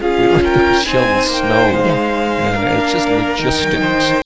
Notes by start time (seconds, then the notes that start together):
0.00 C#4 F4 G#4 F5
0.43 A#4 G5
0.83 C4 D#4 C5 G#5
1.26 A#3 G5
1.69 G#3 F5
2.52 A#3 D4 A#4
3.37 D#3 D#4 G5
3.81 C5